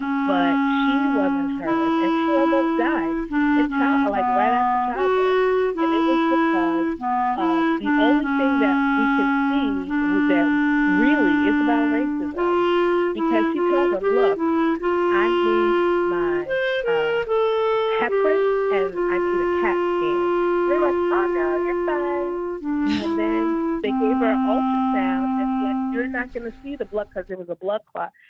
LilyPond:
\new Staff \with { instrumentName = "clarinet" } { \time 4/4 \tempo 4 = 73 cis'2 e'2 | d'8 cis'8 b4 fis'4 e'4~ | e'8 b8 e'8 d'8 cis'2 | d'2. f'4 |
e'8 f'8 g'8 e'8 f'2 | c''8 ais'8 a'4 g'4 f'4~ | f'2.~ f'8 d'8 | e'4 c'2. | }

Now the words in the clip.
but she wasn't heard, and she almost died in child, like right after childbirth, and it was because uh, the only thing that we can see that really is about racism, because she told them, "Look, I need my uh, heparin and I need a CAT scan," and they're like, "Oh no, you're fine." And then they gave her an ultrasound, and like you're not going to see the blood because it was a blood clot